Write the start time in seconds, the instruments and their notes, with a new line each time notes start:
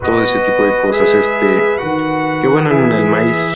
0.00 tuba B3, trombone F#4, horn B4, trumpet D#5
0.87 tuba G#3, trombone G#4, trumpet E5
1.77 tuba D#3, trombone F#4, trumpet F#5
2.67 tuba E3, trombone G#4, trumpet E5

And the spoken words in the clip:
todo ese tipo de cosas. Este, que bueno, en el maíz